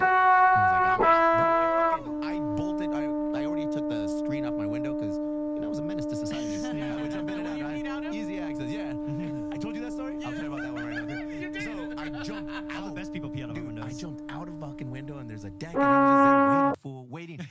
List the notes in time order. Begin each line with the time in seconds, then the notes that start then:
0.00 F#4
1.01 E4
1.99 D4
15.75 C#4